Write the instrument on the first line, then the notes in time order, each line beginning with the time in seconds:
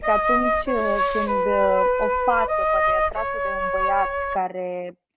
flute
0.02 D#5
0.66 C#5
1.26 B4
2.47 D#5
3.14 C#5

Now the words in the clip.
că atunci uh, când uh, o fată poate e atrasă de un băiat care